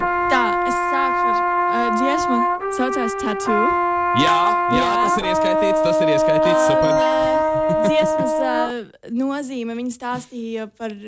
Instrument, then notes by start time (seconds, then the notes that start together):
trombone
0.00 F4
2.60 G4
3.46 F4
5.22 D#4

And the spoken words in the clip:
Tā, es sākšu ar uh, dziesmu, saucās Tattoo. Jā, jā, Jā. tas ir ieskaitīts, tas ir ieskaitīts. Super. Un, uh, dziesmas uh, nozīme viņa stāstīja par,